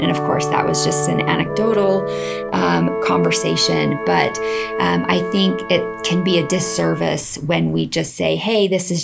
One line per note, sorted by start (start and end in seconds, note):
0.00 1.42 D3
0.00 1.43 F#4
0.00 1.43 A4
0.00 2.57 D5
1.43 2.54 G#3
1.43 7.09 E4
1.43 2.54 B4
2.54 7.07 A3
2.54 7.07 A4
2.54 7.10 C#5